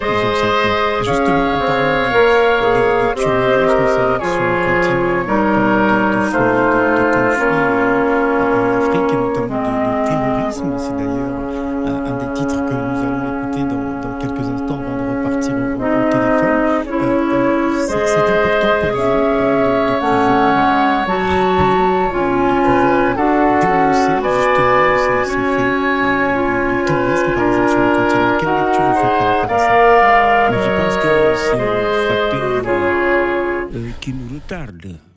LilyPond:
<<
  \new Staff \with { instrumentName = "flute" } { \time 4/4 \tempo 4 = 57 dis''4 f''2 dis''4 | cis''2 c''4 cis''4~ | cis''4 dis''4 f''2~ | f''2. dis''4 |
cis''4 dis''4 e''4 fis''4 | a''4 gis''4 fis''4 gis''4~ | gis''2. fis''4 | f''4 dis''2 cis''4 | }
  \new Staff \with { instrumentName = "oboe" } { \time 4/4 c''4 cis''2 c''8 ais'8 | gis'4 ais'4 f'2~ | f'4 gis'2.~ | gis'1~ |
gis'4 c''4 cis''2~ | cis''4. b'8 a'4 d''4 | cis''4. b'8 ais'4. c''8 | d''4 cis''4 c''4 gis'4 | }
  \new Staff \with { instrumentName = "clarinet" } { \time 4/4 gis'2 ais'8 gis'8 g'4 | f'4 dis'2 cis'4~ | cis'4 c'4 cis'2~ | cis'2. dis'4 |
e'4 gis'2 cis'4 | fis'4 f'4 fis'2~ | fis'4 f'2 fis'8 gis'8 | ais'2 gis'8. fis'16 f'4 | }
  \new Staff \with { instrumentName = "bassoon" } { \time 4/4 gis4 cis'8 c'8 ais4 c'4 | f4 g4 a4 ais4~ | ais4 gis4 cis2~ | cis2 cis'4 c'4 |
cis'4 gis4 cis'4 a8 gis8 | fis4 cis'4 d'8 cis'8 b4 | cis'2 d'4 dis'4 | ais8 gis8 fis8 dis8 gis4 cis4 | }
>>